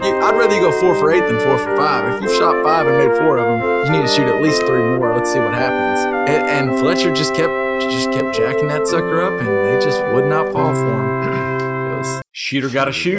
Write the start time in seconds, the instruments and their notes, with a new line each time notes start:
0.00 tuba C4, trombone D#4, horn G4, trumpet C5
0.28 tuba A#3
0.52 tuba A3, horn F#4
0.84 tuba G3, horn G4
1.09 tuba F#3, trombone D4, horn A4, trumpet D5
1.63 tuba G3, horn G4, trumpet A#4
2.21 tuba A3, trombone C4, horn F4, trumpet C5
2.50 trumpet D5
2.65 trumpet D#5
2.77 tuba A#3, trombone A#3, trumpet D5
3.05 trumpet A#4
3.36 trumpet F5
3.58 tuba A3, trombone C4
3.87 tuba G3, trombone D4, horn A#4
4.02 trumpet D#5
4.44 tuba A3, trombone C4, horn F4
4.98 tuba A#3, trombone D4, trumpet D5
5.55 tuba B3, horn G4, trumpet G5
6.12 trumpet F5
6.65 tuba C4, trombone C4, trumpet E5
8.33 tuba A3, horn A4
8.87 tuba F3, trumpet D5
9.43 tuba G3, trombone B3, horn G4
10.55 tuba C3, trombone E4, trumpet C5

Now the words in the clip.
You, I'd rather you go four for eight than four for five. If you've shot five and made four of them, you need to shoot at least three more. Let's see what happens. And, and Fletcher just kept just kept jacking that sucker up, and they just Yeah. would not fall for him. It was Shooter got to shoot.